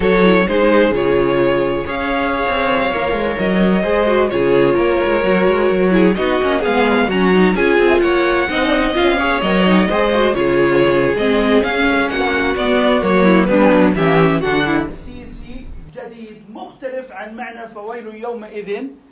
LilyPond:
<<
  \new Staff \with { instrumentName = "violin" } { \time 4/4 \tempo 4 = 129 cis''4 c''4 cis''2 | f''2.~ f''16 dis''8.~ | dis''4~ dis''16 cis''2~ cis''8.~ | cis''4~ cis''16 dis''4 f''4 ais''8.~ |
ais''16 gis''4 fis''2 f''8.~ | f''16 dis''2 cis''4.~ cis''16 | dis''4 f''4 fis''4 d''4 | cis''4 b'4 e''4 fis''4 | }
  \new Staff \with { instrumentName = "violin" } { \time 4/4 a'4 gis'2. | cis''1~ | cis''16 c''4 gis'4 ais'4.~ ais'16~ | ais'8. gis'8 fis'4 gis'4 fis'8.~ |
fis'16 gis'4 cis''4 dis''4. cis''16~ | cis''4~ cis''16 c''4 gis'4.~ gis'16~ | gis'2 fis'2~ | fis'8 e'8 d'4 g'4 fis'8 e'8 | }
  \new Staff \with { instrumentName = "viola" } { \time 4/4 fis'8 e'8 dis'4 f'2 | gis'2~ gis'16 ais'4.~ ais'16~ | ais'16 gis'8 fis'8 f'2 fis'8.~ | fis'8. e'8 dis'8 cis'8 b4 cis'8 dis'16~ |
dis'16 f'2 dis'4 f'8 gis'16~ | gis'16 ais'8 dis'8 gis'8 fis'8 f'4.~ f'16 | c'4 cis'2 b4 | ais4 b4 cis'4 d'4 | }
  \new Staff \with { instrumentName = "cello" } { \time 4/4 fis4 gis4 cis2 | cis'4~ cis'16 c'4 ais8 gis8 fis8.~ | fis16 gis4 cis4 ais8 gis8 fis8 gis16~ | gis16 fis4 b8 ais8 gis4 fis8.~ |
fis16 cis'8 c'8 ais4 c'4 cis'8.~ | cis'16 fis4 gis4 cis4.~ cis16 | gis4 cis'4 ais4 b4 | fis4 g8 fis8 e4 d4 | }
>>